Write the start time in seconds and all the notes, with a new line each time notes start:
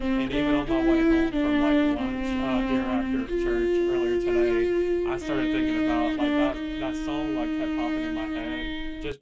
0.00 C4
0.32 D4
0.67 E4
1.32 D4
1.97 C4
3.28 F4
5.21 D#4
6.18 D4
6.53 D#4